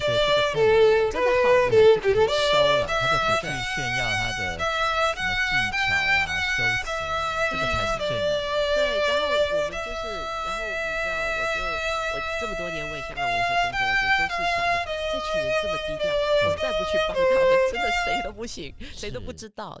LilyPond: \new Staff \with { instrumentName = "violin" } { \time 4/4 \tempo 4 = 105 d''4 a'4 b'4 a'8 g'16 a'16 | d''4 e''4 fis''2 | e''4 fis''4 g''4 fis''4 | e''2 d''2~ |
d''4 e''2.~ | e''2. f''4 | g''4 f''4 dis''2 | d''4 dis''4 c''4 f''4 | }